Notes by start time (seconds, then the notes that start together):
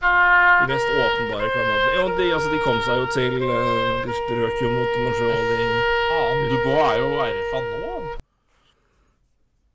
0.01 F4
0.68 A#4
1.38 C5
2.05 A#4
3.40 C5
4.06 A#4